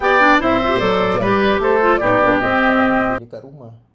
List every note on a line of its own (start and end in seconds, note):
0.00 0.37 B3
0.00 0.21 G4
0.00 0.41 D5
0.00 0.39 G5
0.21 0.40 D4
0.40 0.80 C4
0.40 0.60 E4
0.40 1.20 C5
0.40 0.78 E5
0.63 0.70 F4
0.70 0.80 G4
0.78 1.20 F#3
0.78 1.20 A4
0.78 1.58 D5
1.20 1.58 G3
1.20 1.81 G4
1.20 1.60 B4
1.58 1.98 A3
1.58 2.00 A4
1.58 1.96 C5
1.81 2.01 F4
1.96 2.40 B3
1.96 2.21 D#4
1.96 3.18 G4
1.96 2.36 D5
2.22 2.40 D4
2.39 3.18 C4
2.39 3.18 D#5